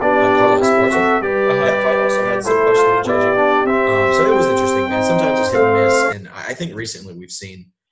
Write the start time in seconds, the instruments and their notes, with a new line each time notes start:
0.00 tuba B3, trombone D4, horn G4, trumpet D5
0.60 tuba C4, trombone E4, trumpet E5
0.91 trombone F#4, horn A4
1.21 tuba G3, trombone G4, horn B4, trumpet D5
2.43 tuba A3, trombone E4, horn A4, trumpet C5
2.74 trombone F4
3.04 tuba B3, trombone E4, horn G4, trumpet D5
3.35 trombone D4
3.64 tuba C4, trombone C4, trumpet E5
4.30 trumpet G5
4.88 trombone D#4, horn C5
5.51 tuba A3, trombone C4, trumpet F5